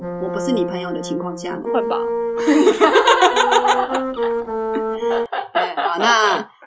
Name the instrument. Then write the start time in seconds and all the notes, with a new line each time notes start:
bassoon
0.00 F3
1.63 A#3
2.76 F4
3.30 B3
3.87 C4
4.15 A#3
4.46 A3
4.98 A#3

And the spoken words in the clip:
我不是你朋友的情况下呢？会吧？对，好那。